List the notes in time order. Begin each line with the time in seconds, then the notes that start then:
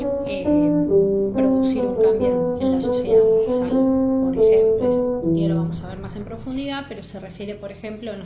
0.00 C#4
0.44 D4
0.89 G3
1.34 C4
1.75 B3
1.96 A3
2.19 B3
2.60 C4
2.83 B3
3.07 A3
3.47 B3
3.70 C4
4.36 A3
4.80 B3
5.22 E3